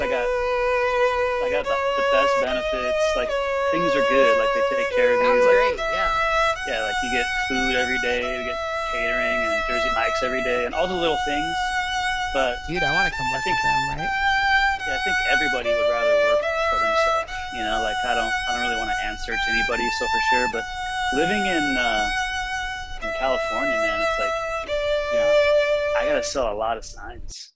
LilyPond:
\new Staff \with { instrumentName = "violin" } { \time 4/4 \tempo 4 = 73 b'2 cis''4 dis''4 | cis''2 b'4 e''4 | fis''2 e''2~ | e''4 fis''2~ fis''8 g''8 |
a''4 g''4 fis''4 d''4 | e''4 fis''2~ fis''8 g''8 | a''4 fis''2. | e''2 d''2 | }